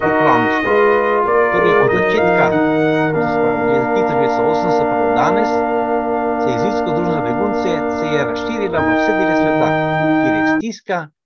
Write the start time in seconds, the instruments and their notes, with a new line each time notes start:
0.00 tuba D#4, trombone F#4, horn A#4, trumpet D#5
0.62 tuba G#3, trombone F4, horn B4
1.25 tuba A#3, horn A#4, trumpet D5
1.57 tuba G#3
1.87 tuba F#3, trombone D#4, trumpet D#5
2.17 tuba F3, trumpet F5
2.51 tuba D#3, trumpet F#5
3.13 tuba A#3, trombone D4, trumpet F5
8.72 trombone D#4, tuba D#4, trumpet G5
9.39 tuba D#3
9.99 tuba D#4